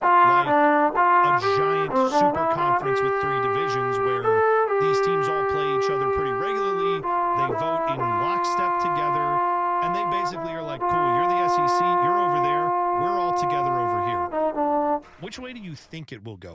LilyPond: \new Staff \with { instrumentName = "trombone" } { \time 4/4 \tempo 4 = 128 f'4 d'4 f'4 g'4 | c'8 d'8 e'8 f'8 g'2~ | g'4 a'4 g'2~ | g'2. f'4 |
e'4 f'2.~ | f'2 e'4 f'4~ | f'1~ | f'2~ f'8 dis'8 d'4 | }